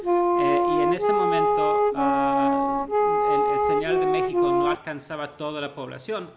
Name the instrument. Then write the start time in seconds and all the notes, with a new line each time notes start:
saxophone
0.00 F4
0.97 G#4
1.91 C#4
2.87 G#4
3.83 F#4
4.29 F4